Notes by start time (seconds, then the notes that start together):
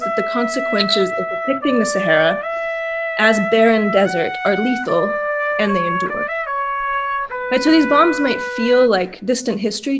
0.00 E5
1.61 D5
2.42 E5
4.05 F#5
4.87 D5
5.67 C#5
6.09 D5
6.28 E5
6.46 C#5
7.30 B4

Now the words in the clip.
that the consequences of depicting the Sahara as barren desert are lethal and they endure. Right, so these bombs might feel like distant history